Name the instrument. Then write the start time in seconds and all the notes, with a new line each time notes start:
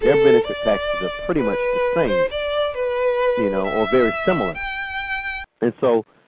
violin
0.01 A4
0.43 D5
1.38 B4
2.06 C5
2.30 D5
2.74 B4
3.64 E5
4.54 G5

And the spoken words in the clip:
Their benefit packages are pretty much the same, you know, or very similar. And so